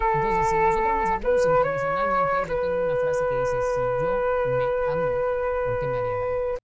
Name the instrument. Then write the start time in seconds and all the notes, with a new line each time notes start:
flute
0.00 A4
1.23 B4
1.63 C#5
2.47 B4